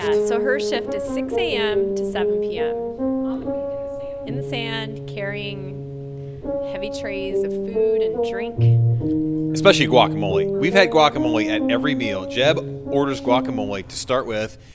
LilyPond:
\new Staff \with { instrumentName = "tuba" } { \time 4/4 \tempo 4 = 140 gis2 cis'8 c'8 ais8 gis8 | g4 gis4 ais4 c'4 | cis'2 cis2~ | cis2. cis'4~ |
cis'4 g4 a4 ais4 | ais,4 dis2. | g4 ais4 dis'4 c'4 | cis'4 cis4 cis'4 c'4 | }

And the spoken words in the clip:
Yeah, so her shift is 6 a.m. to 7 p.m. On the beach, in the sand. In the sand, carrying heavy trays of food and drink. Especially guacamole. We've had guacamole at every meal. Jeb orders guacamole to start with,